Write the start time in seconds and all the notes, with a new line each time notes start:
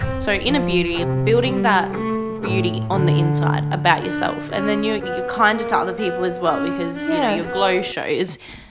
0.00 C4
0.48 F3
0.97 C3
1.45 G3
1.95 A3
2.46 A2
2.93 D3
4.01 D4
4.51 C#4
5.01 B3
5.49 A#3
5.97 B3
6.47 C#4
6.94 D4
7.44 B3